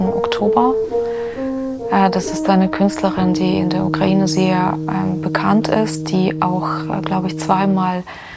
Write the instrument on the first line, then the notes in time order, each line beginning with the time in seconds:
tuba
0.02 A#3
0.42 A3
0.90 A#3
1.35 C4
1.79 A#3
2.26 D#4
3.17 D#3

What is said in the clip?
Oktober. Äh, das ist eine Künstlerin, die in der Ukraine sehr äh, bekannt ist, die auch, äh, glaube ich, zweimal